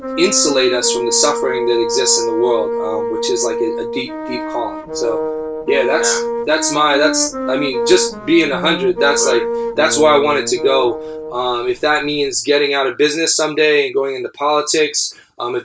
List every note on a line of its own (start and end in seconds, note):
0.00 0.80 C4
0.80 4.05 A#3
4.05 4.86 D#4
4.86 5.65 D#3
5.65 6.46 A#3
6.48 6.88 D#4
6.90 7.30 D4
7.31 7.71 C4
7.71 8.10 A#3
8.10 8.50 G#3
8.50 8.91 F3
8.95 9.74 A#3
9.74 10.53 A#2
10.53 11.34 D#3